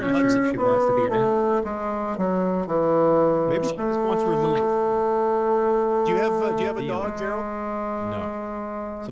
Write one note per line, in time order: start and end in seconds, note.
0.00 0.54 C#4
0.56 1.09 B3
1.09 1.62 A3
1.64 2.17 G#3
2.17 2.66 F#3
2.66 3.74 E3
3.77 6.98 A3
7.01 9.10 G#3